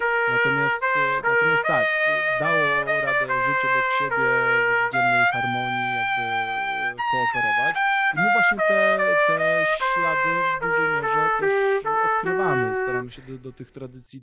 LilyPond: \new Staff \with { instrumentName = "trumpet" } { \time 4/4 \tempo 4 = 147 ais'2 c''4 ais'4 | dis''2 d''4 dis''8 d''8 | c''2 ais'2 | f''4 g''2.~ |
g''4 ais''4 gis''4 g''4 | f''4 dis''4 d''4 dis''4 | c''2 ais'4 a'4 | g'4 a'4 fis'2 | }